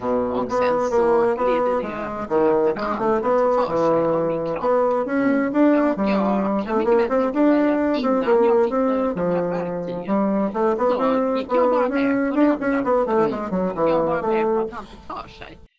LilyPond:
\new Staff \with { instrumentName = "bassoon" } { \time 4/4 \tempo 4 = 131 b,4 b4 ais4 b4 | gis4 dis4 gis8 a8 b4 | e2 b4 cis'4 | d'4 g4. a8 ais8 c'8 |
d'4. c'8 ais4 c'4 | f2 g4 a8 b8 | c'4 b4 cis'4 d'8 cis'8 | b8 a8 gis8 fis8 e4 a4 | }